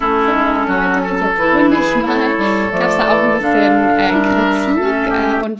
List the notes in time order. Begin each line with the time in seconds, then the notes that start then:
0.00 A3 C#4 E4 A4
0.34 G#3
0.67 F#3 F#4
1.03 A4
1.37 E3 E4 B4
1.69 G#4
2.05 A3 A4 C#5
2.37 G3
2.70 F3 A3 D5
3.06 E3
3.39 D3 D4 F5
4.06 G3 A#4 E5
4.75 A3 C#4 A4
5.09 G4